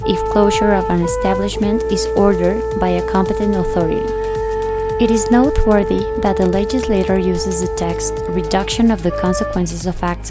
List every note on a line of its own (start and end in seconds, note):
0.01 1.01 A4
1.01 1.51 B4
1.53 9.08 A4
9.08 9.58 D5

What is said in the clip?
if closure of an establishment is ordered by a competent authority. It is noteworthy that the legislator uses the text reduction of the consequences of acts